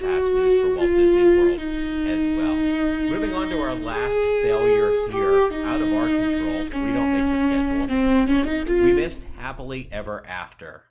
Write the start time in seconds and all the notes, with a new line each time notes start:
0.00 F#4
0.78 F4
1.57 D#4
3.91 G#4
5.12 G4
5.50 D#4
6.72 C#4
7.88 C4
8.28 C#4
8.44 D#4
8.67 F4